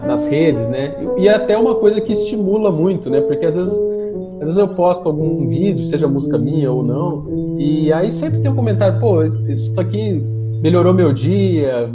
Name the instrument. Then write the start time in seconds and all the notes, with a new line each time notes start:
tuba
0.00 D4
0.52 C#4
1.05 B3
1.55 A3
2.08 G#3
3.08 A3
3.65 G#3
4.12 F#3
5.21 E3
6.19 D3
7.27 E3
8.28 A2